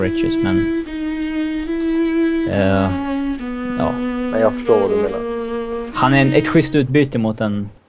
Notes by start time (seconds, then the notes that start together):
0.00 E4
0.86 D#4
1.66 E4
2.53 C#4
3.39 B3
4.66 A#3
4.86 G#3
5.08 A#3
5.93 D#4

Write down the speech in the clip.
Richards men Uh, ja. Men jag förstår vad du menar. Han är en, ett schysst utbyte mot en,